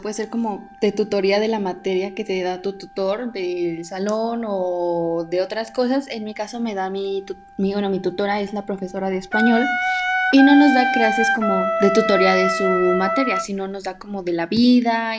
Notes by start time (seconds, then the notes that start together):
0.00 G5
9.31 F#5
10.36 G5
11.40 E5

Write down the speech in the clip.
puede ser como de tutoría de la materia que te da tu tutor del salón o de otras cosas. En mi caso me da mi, bueno, mi tutora es la profesora de español y no nos da clases como de tutoría de su materia, sino nos da como de la vida